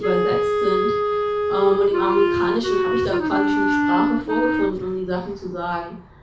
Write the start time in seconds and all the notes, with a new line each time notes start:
0.00 G#4
1.91 F4
2.60 F#4
3.09 F4
3.20 D#4
3.29 D4
4.24 D#4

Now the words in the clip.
übersetzt sind. Ähm, und im Amerikanischen habe ich da quasi schon die Sprache vorgefunden, um die Sachen zu sagen,